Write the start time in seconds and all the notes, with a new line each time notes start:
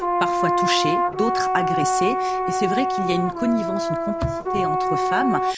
0.00 F4
1.12 F#4
3.33 E4
4.44 F#4